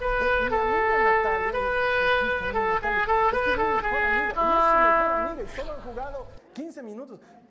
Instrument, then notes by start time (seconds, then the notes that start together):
oboe
0.00 B4
0.50 A4
1.52 B4
2.53 A4
2.82 G#4
3.07 A4
3.32 B4
3.57 A4
3.82 G#4
4.35 E4